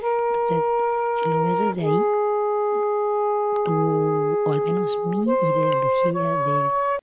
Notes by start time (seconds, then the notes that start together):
0.00 A#4
1.79 G#4
5.26 C5
6.12 C#5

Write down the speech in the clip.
Entonces, si lo ves desde ahí, tú, o al menos mi ideología de,